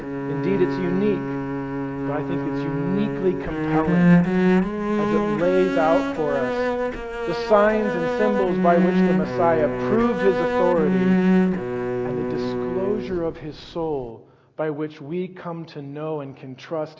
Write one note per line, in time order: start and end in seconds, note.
0.00 3.46 C#3
3.47 3.85 D#3
3.86 4.24 F3
4.24 4.62 F#3
4.62 5.39 G#3
5.40 6.15 C#4
6.15 6.92 B3
6.94 7.70 A#3
7.70 8.47 B3
8.47 9.22 F#3
9.22 9.99 B2
10.01 10.76 B3
10.76 11.52 F#3
11.57 13.10 B2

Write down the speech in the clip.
Indeed, it's unique, but I think it's uniquely compelling as it lays out for us the signs and symbols by which the Messiah proved his authority and the disclosure of his soul by which we come to know and can trust